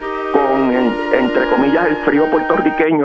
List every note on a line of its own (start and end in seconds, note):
0.00 0.69 D#4
0.00 0.69 G4
0.00 2.84 A#4
0.00 0.70 D#5
0.69 2.15 D4
0.69 2.11 F4
0.69 1.41 A#5
1.42 2.13 G#5
2.13 2.84 D#4
2.13 2.84 G5